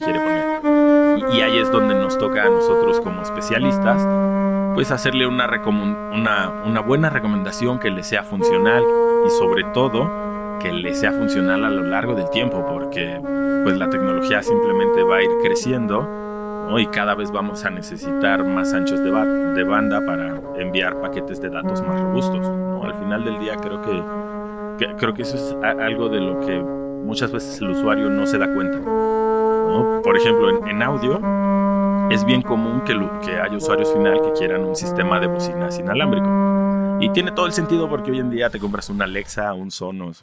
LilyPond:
\new Staff \with { instrumentName = "bassoon" } { \time 4/4 \tempo 4 = 50 dis'8 d'8 c'4 ais8 gis8 g4 | gis2. ais4 | gis4 cis'4 cis4 cis'8 c'8 | ais4 gis2 cis'4~ |
cis'4 cis4 fis4 gis4~ | gis4 cis2 cis'4 | a4 ais8 gis8 g4 gis4 | dis4 f4 g4 gis4 | }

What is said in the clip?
quiere poner. Y, ahí es donde nos toca a nosotros como especialistas, pues hacerle una, una buena recomendación que le sea funcional y sobre todo que le sea funcional a lo largo del tiempo, porque pues la tecnología simplemente va a ir creciendo, ¿no? Y cada vez vamos a necesitar más anchos de, de, banda para enviar paquetes de datos más robustos, ¿no? Al final del día creo que, creo que eso es algo de lo que muchas veces el usuario no se da cuenta, ¿no? Por ejemplo, en, audio es bien común que, que haya usuarios final que quieran un sistema de bocinas inalámbrico. Y tiene todo el sentido porque hoy en día te compras un Alexa, un Sonos,